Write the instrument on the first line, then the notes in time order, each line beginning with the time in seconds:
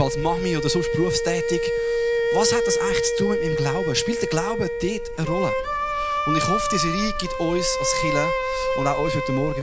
viola
0.00 A#4
5.24 C5
5.64 D5
7.24 C5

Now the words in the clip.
als Mami oder sonst berufstätig, was hat das eigentlich zu tun mit meinem Glauben? Spielt der Glaube dort eine Rolle? Und ich hoffe, diese Reihe gibt uns als Killer und auch uns heute Morgen